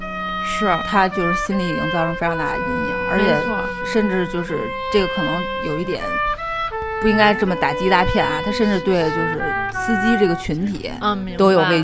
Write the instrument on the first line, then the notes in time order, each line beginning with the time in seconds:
oboe
0.00 D#5
1.10 D5
1.50 C5
2.23 B4
4.47 C5
5.99 D5
6.36 E5
6.71 A4
7.46 B4
8.98 A4
9.38 G4
9.73 F#4